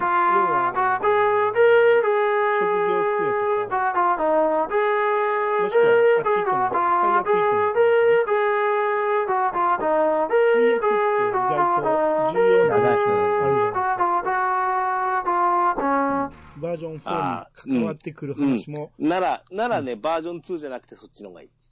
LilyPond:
\new Staff \with { instrumentName = "trombone" } { \time 4/4 \tempo 4 = 118 f'4. fis'8 gis'4 ais'4 | gis'2.~ gis'16 fis'8 f'16~ | f'16 dis'4 gis'2 ais'8.~ | ais'16 gis'8 fis'8 f'4 gis'4 ais'8.~ |
ais'16 gis'2 fis'8 f'8 dis'8.~ | dis'16 ais'4 gis'4 fis'8 f'8 dis'8.~ | dis'16 ais'8. gis'2 fis'8 f'8 | fis'2 f'4 cis'4 | }